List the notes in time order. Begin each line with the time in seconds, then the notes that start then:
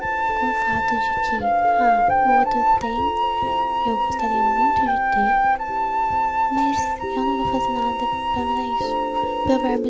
0.00 A5
1.40 F5
2.09 G5
2.44 A5
2.81 A#5
4.19 A5
4.86 G5
5.58 A5
6.98 A#5